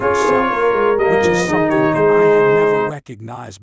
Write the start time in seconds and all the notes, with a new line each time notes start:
0.00 C#4 F4 G#4 C#5
0.27 C4
0.49 A#3 A#4
0.72 G#3
0.97 G3 A#3 D#5
1.23 F3
1.47 D#3 D#4 G#4
1.69 G4 C#5
1.94 G#3 G#4 C5